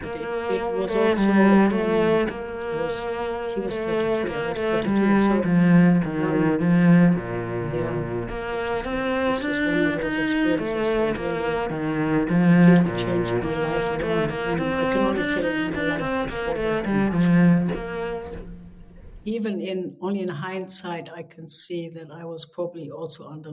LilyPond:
\new Staff \with { instrumentName = "cello" } { \time 4/4 \tempo 4 = 105 ais4. a8 g4 a4 | ais2~ ais8 a4 ais8 | a8 g4 f4 dis4 f8~ | f8 ais,2 ais4 c'8~ |
c'8 d'4 dis'4 a4 ais8~ | ais8 dis4 f4 ais,4 ais8~ | ais8 a8 ais8 c'4 d'8 dis'8 d'8 | c'8 ais8 a8 g8 f4 ais4 | }